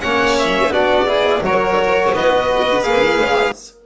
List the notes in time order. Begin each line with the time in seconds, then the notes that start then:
0.00 A#3 C#4 C#5 F#5
0.38 E5
0.69 B3 D4 F#4 D5
1.06 E4 G#4
1.41 F#3 F#4 A#4 C#5
2.13 B3 B4 D#5
2.82 A#3 G#4 F5
3.20 G#3